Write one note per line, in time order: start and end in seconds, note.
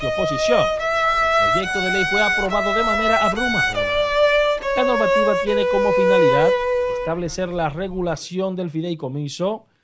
0.00 0.79 D#5
0.79 1.62 E5
1.62 2.47 F#5
2.50 3.34 E5
3.36 3.74 F#5
3.74 4.58 D5
4.62 5.46 C#5
5.46 7.15 B4